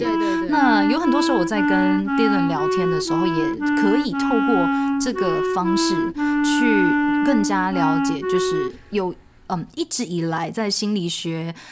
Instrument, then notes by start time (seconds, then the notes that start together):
clarinet
0.00 E4
0.47 D4
0.99 E4
1.52 D4
2.03 C#4
2.54 F#4
3.04 E4
3.57 D4
4.08 C#4
5.12 F#4
5.59 E4
6.15 D4
7.68 C#4
8.18 F#4